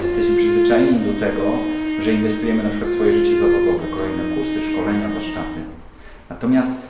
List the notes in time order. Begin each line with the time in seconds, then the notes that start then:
0.00 F4
0.96 D#4
2.84 F4
3.80 D#4